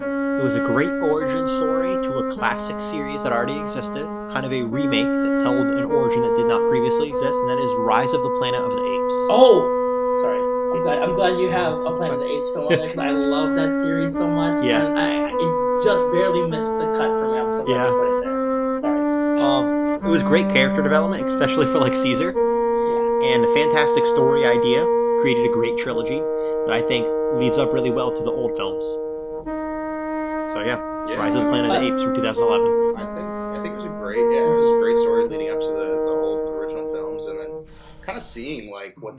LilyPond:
\new Staff \with { instrumentName = "bassoon" } { \time 4/4 \tempo 4 = 51 cis'4 c'4 gis2 | cis'4 ais4 b2~ | b2. cis'4 | d'4 b4 a4 b8 c'8 |
d'4 g4 c'4 ais4~ | ais2 dis2~ | dis4 dis'4. d'8 c'8 ais8 | gis4 ais4 dis2 | }